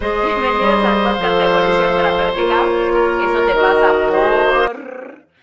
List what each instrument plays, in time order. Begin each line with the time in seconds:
0.00 bassoon G#3, clarinet G#4, oboe C5, flute D#5
0.60 bassoon G3
1.13 bassoon F3, flute F5
1.20 clarinet A4
2.32 bassoon A#3, clarinet F4, flute C#5
2.93 oboe A#4
3.52 bassoon D#3, clarinet F#4, flute D#5
4.12 oboe C5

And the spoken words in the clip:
Bienvenidos al podcast de Evolución Terapéutica. Eso te pasa por...